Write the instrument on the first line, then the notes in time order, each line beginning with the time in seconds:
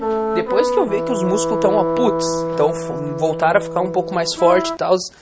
bassoon
0.00 A3
0.45 B3
0.85 E3
4.36 E4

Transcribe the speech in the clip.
Depois que eu ver que os músculos estão, ó, putz, então voltar a ficar um pouco mais forte e tal,